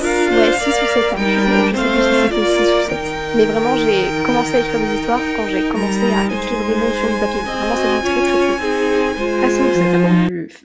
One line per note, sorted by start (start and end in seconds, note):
0.00 0.57 D4
0.00 0.57 F4
0.00 0.30 A#4
0.00 1.15 F5
0.30 0.58 C5
0.57 1.14 A#3
0.57 1.17 A#4
0.57 1.15 D5
1.15 1.73 G3
1.15 1.45 D#4
1.15 1.72 A#4
1.15 1.72 G5
1.45 1.72 D4
1.72 2.31 A3
1.72 2.29 C4
1.72 2.29 C5
1.72 2.31 F5
2.29 2.88 A#3
2.29 2.86 F4
2.29 6.30 A#4
2.29 2.88 D5
2.87 5.16 D#3
2.87 7.43 D#4
2.87 5.74 G5
5.16 5.73 D#4
5.74 6.31 G3
5.74 6.29 A#5
6.29 7.45 G#3
6.29 7.44 C5
6.29 10.29 G#5
7.43 8.02 C4
7.43 7.72 G#4
7.43 8.02 D#5
7.73 8.01 F#4
8.01 8.58 C#4
8.01 8.58 F4
8.01 8.60 C#5
8.58 9.15 C4
8.58 9.16 D#4
8.58 9.15 G#4
9.15 9.74 G#3
9.15 10.03 F4
9.15 10.29 C5
9.74 10.29 F3
10.03 10.29 D#4